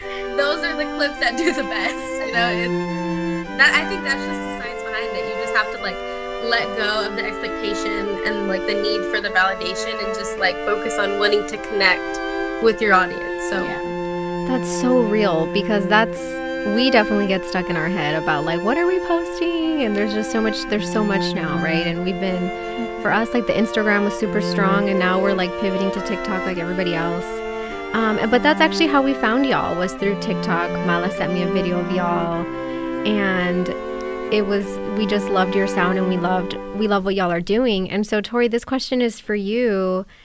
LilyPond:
<<
  \new Staff \with { instrumentName = "violin" } { \time 4/4 \tempo 4 = 52 g''2 a''4 g''8 f''8~ | f''2 e''4 d''4 | e''4 f''4 g''4 a''4~ | a''2 g''4 a''4~ |
a''4 g''4 a''8 g''8 f''4 | d''4 c''4 d''8 e''8 f''4~ | f''4 e''4 d''2 | c''2 b'2 | }
  \new Staff \with { instrumentName = "violin" } { \time 4/4 d''4 c''2 b'4 | c''4 d''4 a'2 | cis''4 d''4 c''2~ | c''1~ |
c''1~ | c''8 ais'8 a'8 c''8 ais'4 a'4 | g'2 a'4 g'8 f'8 | e'4 fis'4 g'2 | }
  \new Staff \with { instrumentName = "viola" } { \time 4/4 g'8 d'8 e'4 f'8 e'8 d'4 | a'4 g'4. e'8 f'4 | a'2 g'4 f'4~ | f'2 e'4 f'4~ |
f'4 e'4 f'8 e'8 f'4~ | f'1 | d'4 c'2 b4 | c'2 d'2 | }
  \new Staff \with { instrumentName = "cello" } { \time 4/4 b4 c'4 f4 g4 | a4 b4 cis'4 d'4 | a4 d'4 e'4 f'4 | f2 c'4 f'4~ |
f'4 c'4 f4 a4 | ais4 f8 a8 ais8 c'8 d'8 a8 | ais8 g8 c'4 f4 g4 | c4 a4 g2 | }
>>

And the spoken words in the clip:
those are the clips that do the best you know? It's that i think that's just the science behind it. You just have to like let go of the expectation and like the need for the validation and just like focus on wanting to connect with your audience. So yeah. That's so real because that's we definitely get stuck in our head about like what are we posting and there's just so much there's so much now right and we've been mm-hmm. for us like the instagram was super strong and now we're like pivoting to tiktok like everybody else um, but that's actually how we found y'all was through tiktok mala sent me a video of y'all and it was we just loved your sound and we loved we love what y'all are doing. And so Tori, this question is for you.